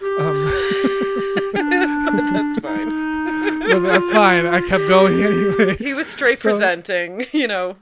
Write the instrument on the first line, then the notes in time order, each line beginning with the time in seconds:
clarinet
0.00 G4
1.55 D4
2.63 D#4
3.68 F4
4.71 G4